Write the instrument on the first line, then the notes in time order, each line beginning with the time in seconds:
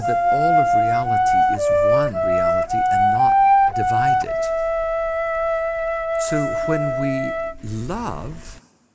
flute
0.00 F5
1.03 F#5
1.56 D5
2.12 E5
2.67 F#5
3.17 G5
3.71 F#5
4.25 E5